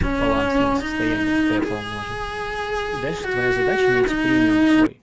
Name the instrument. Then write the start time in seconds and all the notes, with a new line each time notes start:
cello
0.02 C#4
0.80 D#4
1.63 G#4
3.24 F#4
4.07 D#4